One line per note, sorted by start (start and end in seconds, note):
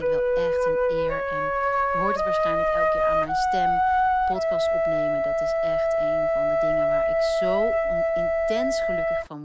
0.00 1.09 B4
1.09 2.16 C#5
2.16 3.25 D#5
3.26 4.33 F#5
4.33 9.24 E5